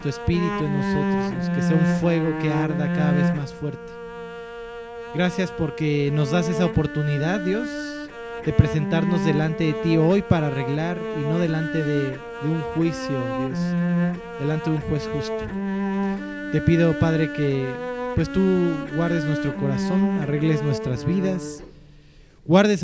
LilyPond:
\new Staff \with { instrumentName = "cello" } { \time 4/4 \tempo 4 = 89 ais8 gis8 g4 f4 dis4 | f4 ais2.~ | ais4 a4 d'2 | ais8 a8 g4 a4 ais4 |
a4 d'4 ais4 c'4 | f4 ais4 a4 g4 | d'2 b4 cis'4 | d'4 g4 a4 d4 | }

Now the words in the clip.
tu espíritu en nosotros, Dios, que sea un fuego que arda cada vez más fuerte. Gracias porque nos das esa oportunidad, Dios, de presentarnos delante de ti hoy para arreglar y no delante de, de un juicio, Dios, delante de un juez justo. Te pido, Padre, que pues tú guardes nuestro corazón, arregles nuestras vidas, guardes